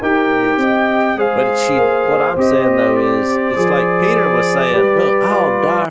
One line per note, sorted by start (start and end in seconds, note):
0.00 0.57 D#4
0.00 1.17 G4
0.00 0.59 A#4
0.00 1.19 G5
0.57 1.15 C4
0.57 1.18 D#5
1.15 1.74 G#3
1.15 2.34 G#4
1.15 4.70 C5
1.15 2.36 F5
1.76 2.35 A#3
2.36 3.54 C4
2.36 3.53 G4
2.36 2.95 D#5
2.95 5.85 D5
3.55 4.71 F3
3.55 4.71 G#4
4.70 5.85 G3
4.70 5.28 G4
4.70 5.85 B4
5.28 5.85 F4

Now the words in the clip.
you need some. But she, what I'm saying though is, it's like Peter was saying, "Look, I'll die